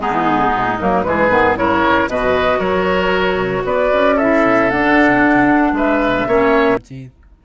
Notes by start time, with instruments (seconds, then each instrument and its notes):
0.00 bassoon G#3, clarinet B3, oboe D#4, flute G#4
0.80 bassoon F#3, clarinet A#3, flute A#4
1.03 bassoon E3, clarinet G#3, oboe G#4, flute B4
1.30 bassoon D#3, clarinet B3
1.56 bassoon C#3, clarinet E4, oboe A#4, flute C#5
2.07 bassoon B2, clarinet F#4, oboe B4, flute D#5
2.58 bassoon F#3, oboe A#4, flute C#5
3.63 bassoon B3, oboe B4, flute D5
3.93 bassoon C#4
4.15 clarinet E4, oboe A4, flute E5
4.70 bassoon D4, clarinet D4, flute F#5
5.72 bassoon G#3, oboe B4, flute E5
6.27 bassoon A#3, clarinet C#4, oboe C#5